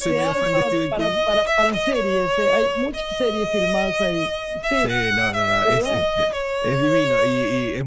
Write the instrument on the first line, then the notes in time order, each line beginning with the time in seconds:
violin
0.00 C#5
0.99 D#5
1.46 E5
1.73 D#5
1.93 C#5
2.93 D#5
4.62 E5
4.89 F#5
5.33 E5
5.84 D#5
6.32 C#5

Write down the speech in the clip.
soy medio fan de Stephen para- King. para- para series, ¿eh? hay muchas series filmadas ahí. Sí, Sí, no, no, no. Este, es divino y, y es